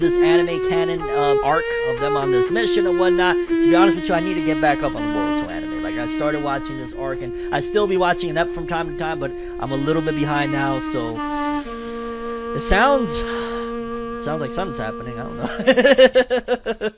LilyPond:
\new Staff \with { instrumentName = "viola" } { \time 4/4 \tempo 4 = 121 f'4 fis'4 gis'4 ais'4 | gis'8 fis'8 f'2 e'4 | dis'2 d'4 dis'4~ | dis'2 f'2~ |
f'2.~ f'8 dis'8~ | dis'2~ dis'8 d'4 ais8~ | ais1~ | ais1 | }